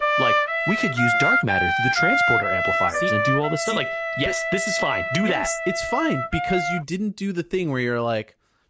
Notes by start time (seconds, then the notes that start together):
0.00 D5
0.47 E5
0.96 F5
1.47 G5
1.95 F5
2.42 E5
2.92 D5
3.42 E5
6.31 F5